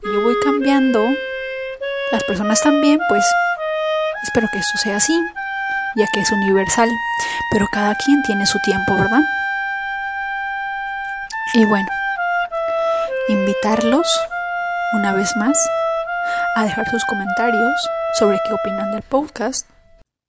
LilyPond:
\new Staff \with { instrumentName = "clarinet" } { \time 4/4 \tempo 4 = 101 gis'4 c''2 cis''4 | dis''4 f''4 dis''4 gis''4~ | gis''4 g''4 a''4 ais''4~ | ais''4 g''2.~ |
g''2. a''4 | g''8 f''8 e''4 c''4 d''8 e''8 | f''2 e''4 f''4 | g''4 f''4 e''2 | }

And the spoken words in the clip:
que yo voy cambiando, las personas también, pues espero que esto sea así, ya que es universal. Pero cada quien tiene su tiempo, ¿verdad? Y bueno, invitarlos una vez más a dejar sus comentarios sobre qué opinan del podcast,